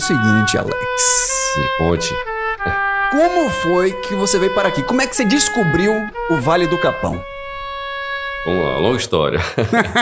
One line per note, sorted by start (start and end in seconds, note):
0.00 0.63 F#4
0.67 1.28 B4
1.28 1.92 C5
1.95 2.25 B4
2.25 2.57 A4
2.58 3.22 G4
3.22 3.87 C5
3.89 5.15 B4
5.15 6.11 G#4
6.14 6.42 A#4
6.42 7.06 C5
7.11 9.03 C#5